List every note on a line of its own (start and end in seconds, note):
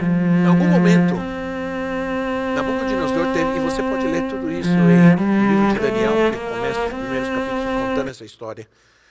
0.00 1.15 F3
1.15 4.62 C4
4.62 5.17 F3
5.17 5.75 G3
5.77 6.33 A3
6.33 6.90 A#3
6.90 8.06 C4